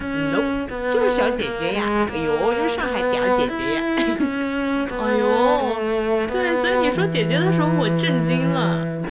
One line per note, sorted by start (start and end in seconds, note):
0.00 0.68 C#4
0.69 1.39 B3
1.41 1.73 A#3
1.73 2.08 G#3
2.09 2.78 A#3
2.82 3.48 B3
3.48 4.18 E4
4.18 4.88 C#4
4.89 5.59 B3
5.59 6.28 A3
6.28 6.94 B3
6.94 9.03 E3